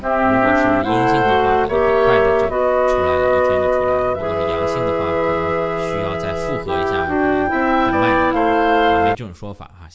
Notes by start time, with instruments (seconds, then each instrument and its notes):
0.00 clarinet C4, bassoon C4, oboe G4, flute E5
0.41 clarinet D4
0.82 bassoon A3, clarinet E4, oboe C5, flute F#5
1.25 clarinet F#4
1.68 bassoon A#3, clarinet G4, oboe C#5, flute E5
2.49 bassoon B3, clarinet F#4, oboe B4, flute D#5
4.14 bassoon E3, clarinet G#4, flute E5
6.65 bassoon E4, clarinet G4, flute G5
7.07 bassoon D4, clarinet F#4
7.47 clarinet E4, oboe E5
7.53 bassoon C4
7.91 bassoon B3, oboe D5
8.32 bassoon A3, oboe C5, flute F5